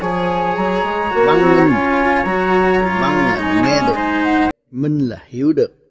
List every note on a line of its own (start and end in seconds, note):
0.00 0.56 F3
0.00 1.10 G#4
0.00 3.95 C#5
0.00 0.55 G#5
0.55 0.83 F#3
0.55 1.68 A#5
0.83 1.11 G#3
1.10 1.39 A#3
1.10 1.66 F#4
1.39 1.68 C4
1.68 2.25 C#4
1.68 2.25 F4
1.68 2.23 G#5
2.23 3.36 F#3
2.23 2.83 F#4
2.23 3.36 A#5
2.83 3.37 F4
3.36 4.49 G#3
3.36 3.65 D#4
3.36 4.23 G#5
3.66 3.94 C#4
3.94 4.51 D#4
3.94 4.51 C5
4.23 4.51 F#5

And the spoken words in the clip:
văn minh. Văn là nghe được. Minh là hiểu được.